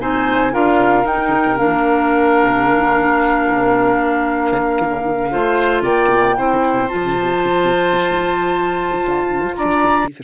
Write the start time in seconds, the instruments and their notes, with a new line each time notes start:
0.00 bassoon C4, clarinet D#4, oboe C5, flute G#5
0.51 bassoon D4, clarinet F4, oboe A#4, flute F5
1.04 bassoon D#4, clarinet D#4, flute G5
1.57 bassoon A#3, clarinet D4, flute F5
5.31 bassoon A3, clarinet F4, oboe C5
5.83 bassoon A#3, oboe D5, flute G5
6.36 bassoon C4, clarinet E4, oboe C5
6.88 bassoon F3, clarinet F4, flute A5
9.02 bassoon F4
9.55 bassoon D4, oboe D5, flute A#5